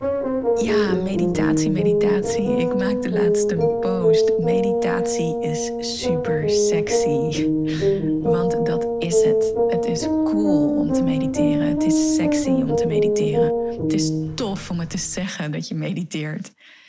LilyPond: \new Staff \with { instrumentName = "tuba" } { \time 4/4 \tempo 4 = 135 cis'8 c'8 ais8 gis8 fis8 f8 dis4 | gis4 ais8 b4. gis4 | ais4 a4 ais2~ | ais4. b8 ais8 gis4 ais8~ |
ais8 dis4 g8 dis8 ais4.~ | ais8 a4 ais4 dis'4 d'8~ | d'8 c'4 d'4 dis'4 d'8 | c'8 ais8 gis4 ais4 dis4 | }